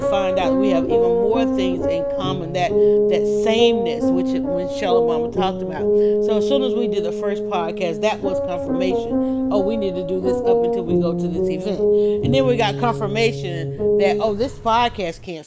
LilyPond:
\new Staff \with { instrumentName = "tuba" } { \time 4/4 \tempo 4 = 135 cis'4 c'4 ais4 c'4 | cis'4 cis4 gis2 | ais4 c'4 cis'4 ais4 | fis4 gis2.~ |
gis2~ gis8 cis'4 c'8 | ais8 c'4 cis'4. b8 ais8~ | ais8 f4 fis4 gis4 cis8~ | cis2. gis4 | }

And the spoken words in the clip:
find out that we have even more things in common that that sameness, which Michelle Obama talked about. So as soon as we did the first podcast, that was confirmation. Oh, we need to do this up until we go to this event, and then we got confirmation that oh, this podcast can't